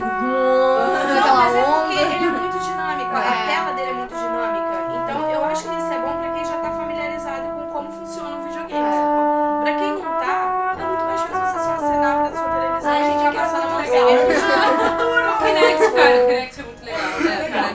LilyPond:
\new Staff \with { instrumentName = "trombone" } { \time 4/4 \tempo 4 = 117 fis'1~ | fis'1 | e'2 dis'4 e'4~ | e'1~ |
e'4 d'2~ d'8 e'8 | fis'4 e'4 fis'8 e'8 d'4 | e'4 d'4 e'4 b4 | e'2 dis'4 b4 | }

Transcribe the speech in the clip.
Não, Aquela mas é porque ele é muito dinâmico, a É. tela dele é muito dinâmica. Então eu acho que isso é bom pra quem já tá familiarizado com como funciona um videogame, É. sacou? Pra quem não tá, é muito mais fácil você só acenar pra sua televisão Ai, e gente, ficar é passando a muito mãozinha. O Kinect, cara, o Kinect é muito legal, né, cara?